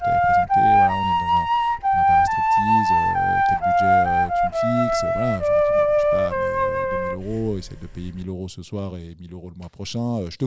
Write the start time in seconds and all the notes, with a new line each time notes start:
0.00 F5
0.49 G5
0.88 A#5
1.82 G5
2.26 A5
3.14 G5
3.60 F5
4.04 G5
4.28 F5
4.51 E5
5.39 D5
6.30 C5